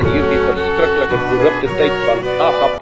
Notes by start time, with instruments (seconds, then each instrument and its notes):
0.00 double bass F#3, viola A3, oboe C#4, violin F#4
0.54 viola C#4, oboe F#4, violin A4
1.08 double bass B2, viola D4, violin B4
1.39 oboe G#4
1.63 double bass F#3, viola F#4, oboe A#4, violin C#5
2.22 double bass B3, oboe B4, violin D5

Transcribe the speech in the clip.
in hierdie verskriklike korrupte tyd van Agab